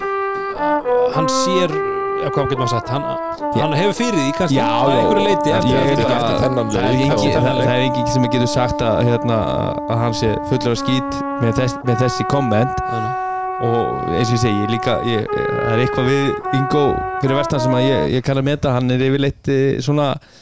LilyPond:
\new Staff \with { instrumentName = "trombone" } { \time 4/4 \tempo 4 = 106 g'4 d'8 b8 c'4 g'4~ | g'8 f'8 e'4 d'4 e'4 | d'2. cis'4 | d'1~ |
d'2. cis'4~ | cis'4 fis'2.~ | fis'2. gis'4~ | gis'4 fis'4. e'8 dis'4 | }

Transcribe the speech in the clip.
uh, hann sér ef hvað getur maður sagt, hann, hann hefur fyrir því kannski, Já, að já, einhverju leiti eftir, er eftir- bara- eftir þennan það er leik, engin- já. það- það er engin sem getur sagt að, hérna, að hann sé fullur af skít með, þess, með þessi komment. Nei. og eins og ég segi, líka ég, það er eitthvað við Ingo fyrir vestan sem að ég, ég kann að meta hann er yfirleitt eh, svona